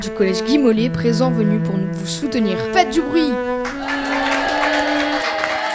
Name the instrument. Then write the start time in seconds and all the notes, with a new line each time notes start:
cello
0.01 A3
0.76 E3
2.22 A3
2.98 B3
3.70 C#4
4.48 D4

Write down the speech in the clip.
du collège Guy Mollet présents venus pour nous- vous soutenir. Faites du bruit